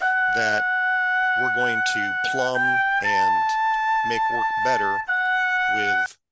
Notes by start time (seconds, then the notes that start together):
0.00 F#5
2.53 G5
3.03 A5
5.07 F#5